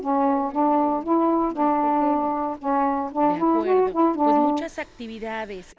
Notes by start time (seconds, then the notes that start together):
0.00 C#4
0.51 D4
1.03 E4
1.52 D4
2.58 C#4
3.11 D4
3.37 E4
3.63 F#4
3.91 E4
4.15 D4